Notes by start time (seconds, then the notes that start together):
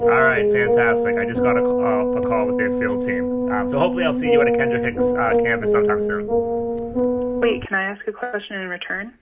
0.00 A#3
0.34 G#3
0.65 A#3
1.35 B3
4.24 A#3
4.96 B3
5.28 A#3
5.61 G#3
6.28 A#3
6.95 B3